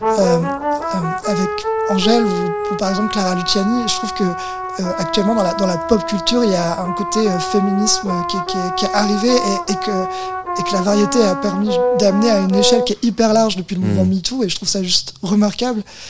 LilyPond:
\new Staff \with { instrumentName = "trombone" } { \time 4/4 \tempo 4 = 149 a8 b8 cis'8 d'8 e'8 fis'8 gis'4 | a'4 gis'2 fis'4~ | fis'1 | e'1~ |
e'4 f'4 fis'2 | f'4 fis'2 f'4 | fis'2 f'4 cis'4~ | cis'4 b4 cis'4 b4 | }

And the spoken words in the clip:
euh, euh, avec Angèle ou, par exemple Clara Luciani. Je trouve que actuellement dans la, pop culture, il y a un côté féminisme qui, est- arrivé et que et que la variété a permis d'amener à une échelle qui est hyper large depuis le mouvement MeToo et je trouve ça juste remarquable